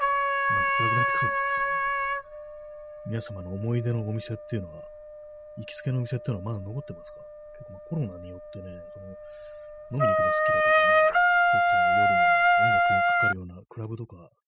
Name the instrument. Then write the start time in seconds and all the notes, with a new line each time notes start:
trumpet
0.00 C#5
2.22 D5
9.98 D#5
11.13 F5